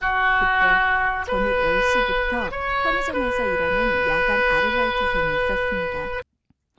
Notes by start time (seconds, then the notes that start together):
0.01 F#4
1.27 B4
2.51 C#5
3.13 B4